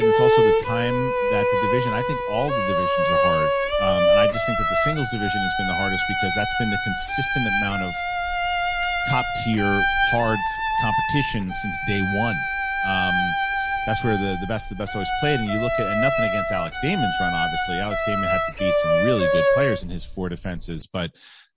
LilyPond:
\new Staff \with { instrumentName = "violin" } { \time 4/4 \tempo 4 = 97 a'4 b'2. | cis''2 d''4 e''4 | fis''2.~ fis''8 g''8~ | g''8 f''2. g''8~ |
g''8 a''2 g''4.~ | g''1 | fis''4 e''2 fis''4~ | fis''4 e''4 d''4 cis''4 | }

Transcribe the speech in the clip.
And it's also the time that the division. I think all the divisions are hard, um, and I just think that the singles division has been the hardest because that's been the consistent amount of top tier hard competition since day one. Um, that's where the the best the best always played. And you look at and nothing against Alex Damon's run. Obviously, Alex Damon had to beat some really good players in his four defenses, but